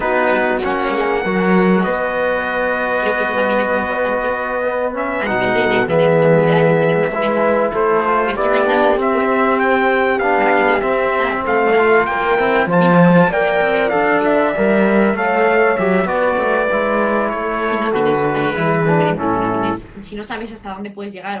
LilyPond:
<<
  \new Staff \with { instrumentName = "trumpet" } { \time 4/4 \tempo 4 = 97 b'4 fis''2 dis''4~ | dis''1 | e''8 fis''4 e''2~ e''8~ | e''8 c''4 d''4 e''4 g''8~ |
g''8 f''4 e''4 f''4 g''8~ | g''8 a''4 g''4 f''8 e''4~ | e''8 f''4 e''8 d''2 | cis''4 b'2 a'4 | }
  \new Staff \with { instrumentName = "horn" } { \time 4/4 fis'4. gis'8 ais'4 b'4~ | b'1~ | b'4 a'8 gis'2 b'8~ | b'8 a'4 g'2~ g'8~ |
g'2~ g'8 a'4 ais'8~ | ais'8 c''4 d''2~ d''8~ | d''8 cis''4. b'2 | a'2 gis'4 e'4 | }
  \new Staff \with { instrumentName = "trombone" } { \time 4/4 dis'4 cis'4 fis'2~ | fis'2.~ fis'8 b8 | cis'8 dis'4 b2 e'8~ | e'4 f'8 e'8 d'8 c'4.~ |
c'8 d'4 c'4. f'4 | e'8 f'4 ais'4 a'4 ais'8~ | ais'8 a'4 g'8 fis'4 e'4~ | e'4 fis'4 e'8 d'8 cis'4 | }
  \new Staff \with { instrumentName = "cello" } { \time 4/4 b4 ais4 fis4 b4~ | b1~ | b8 b,4 e2 gis8~ | gis8 a4 b4 c'4.~ |
c'8 b4 c'4 a4 ais8 | c'8 f4 ais8 c'8 d'4 g8~ | g8 a4 fis8 b8 a8 gis4 | a4 d4 e4 a,4 | }
>>